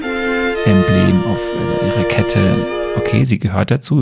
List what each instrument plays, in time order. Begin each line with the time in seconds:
0.00 viola C4, cello F4, violin A4 F5
0.53 viola F4, violin D#5
1.07 cello A#3, violin A#4 D5
2.68 violin G#4